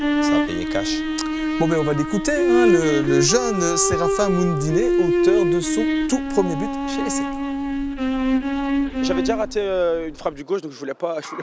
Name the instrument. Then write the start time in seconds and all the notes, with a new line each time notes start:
viola
0.00 D4
0.47 D#4
2.36 F4
2.81 D#4
3.05 F4
3.27 G4
4.70 F4
5.62 D#4
6.09 C#4
7.96 C4
8.41 C#4
8.93 C4